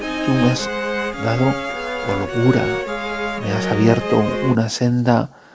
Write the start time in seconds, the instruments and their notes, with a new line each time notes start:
0.00 cello C4, viola D#4, violin D#5 G#5
0.55 cello G#3, viola G#4, violin C5 F#5
1.13 cello C#4, violin C#5 F5
1.72 cello B3
2.27 cello A#3, viola F#4, violin F#5
2.85 cello G#3, viola G#4, violin F5
3.40 cello F#3, viola A#4, violin D#5
3.98 cello G#3, viola G#4, violin C5
4.30 viola F#4